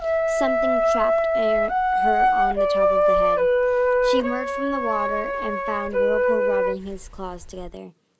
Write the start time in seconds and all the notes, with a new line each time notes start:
0.00 E5
1.68 F#5
2.55 D5
3.36 B4
4.22 C#5
5.92 B4